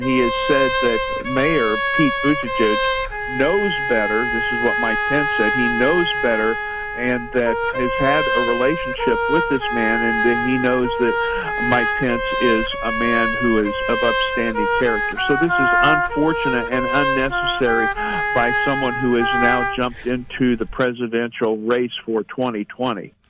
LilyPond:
\new Staff \with { instrumentName = "oboe" } { \time 4/4 \tempo 4 = 97 c''2 cis''2 | c''4 gis'2.~ | gis'1 | ais'8 c''2 ais'4 gis'8~ |
gis'4. ais'4 gis'4 c''8~ | c''8 cis''4. c''4. ais'8 | gis'8 fis'8 f'4 ais'4 c''4 | f'8 g'8 gis'2 g'4 | }